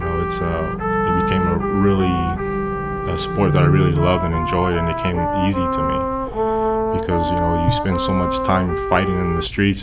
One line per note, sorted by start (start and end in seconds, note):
0.00 0.78 G4
0.79 1.58 A4
1.60 1.98 G4
1.98 2.36 F#4
2.36 3.94 G4
3.95 4.32 E4
4.32 4.72 F4
4.74 5.13 E4
5.15 5.51 D4
5.51 6.30 C4
6.33 7.08 A3
7.08 7.87 D4
7.89 8.67 C4
8.67 9.46 G4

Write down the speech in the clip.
know, it's uh, it became a really a sport that I really loved and enjoyed, and it came easy to me because you know you spend so much time fighting in the streets